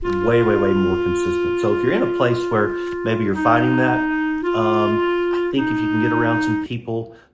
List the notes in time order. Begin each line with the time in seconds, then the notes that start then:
0.02 F4
3.33 D#4
4.42 F4
5.55 D#4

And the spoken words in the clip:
way, way, way more consistent. So if you're in a place where maybe you're fighting that, um, I think if you can get around some people